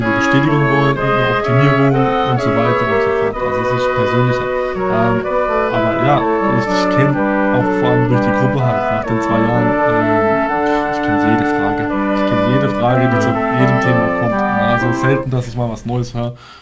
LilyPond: <<
  \new Staff \with { instrumentName = "flute" } { \time 4/4 \tempo 4 = 126 cis''2 dis''4 e''4 | fis''4 e''2 dis''4~ | dis''2 cis''4 d''4 | e''4 cis''4 d''4 b'4 |
a'4 b'4 e''4 cis''4 | d''4 e''4 fis''2~ | fis''4 d''2 e''4~ | e''4 d''2 c''4 | }
  \new Staff \with { instrumentName = "oboe" } { \time 4/4 gis'4 cis''4 c''4 cis''4 | dis''4 cis''2 b'4~ | b'2 ais'4 b'4~ | b'4 a'2 g'4 |
a'4 g'4 b'4 a'4~ | a'1~ | a'4 b'2 g'4 | a'2 g'2 | }
  \new Staff \with { instrumentName = "clarinet" } { \time 4/4 e'2 gis'2 | a'4 gis'4 g'4 fis'4~ | fis'1 | e'2 d'2~ |
d'2 b4 e'4 | d'4. cis'8 d'2~ | d'2. c'4~ | c'2 b4 e'4 | }
  \new Staff \with { instrumentName = "bassoon" } { \time 4/4 cis'4 a4 gis4 cis'4 | c'4 cis'8 b8 ais4 b4~ | b2 fis4 b8 a8 | gis4 a8 g8 fis4 g4 |
fis4 g4 gis4 a8 g8 | fis8 d8 a4 d2~ | d4 g2 c'8 b8 | a8 g8 f4 g4 c4 | }
>>